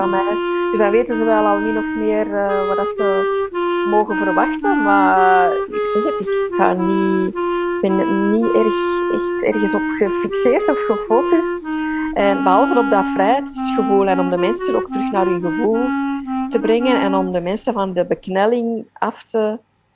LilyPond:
\new Staff \with { instrumentName = "clarinet" } { \time 4/4 \tempo 4 = 111 f'2 dis'2~ | dis'8 gis'4 g'4 f'4 dis'8~ | dis'8 d'4 g'4 gis'4 g'8 | f'8 e'4 f'4 e'4 f'8~ |
f'4. dis'4 f'8 g'8 gis'8~ | gis'8 f'4 dis'4 cis'4.~ | cis'4 c'4 cis'8 f'8 fis'8 c'8 | f'8 dis'8 cis'4 c'8 cis'16 dis'16 cis'4 | }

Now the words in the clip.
van mij. Dus dan weten ze wel al min of meer uh, wat dat ze mogen verwachten. Maar ik zeg het, ik ga niet, ben niet erg, echt ergens op gefixeerd of gefocust. En behalve op dat vrijheidsgevoel en om de mensen ook terug naar hun gevoel te brengen en om de mensen van de beknelling af te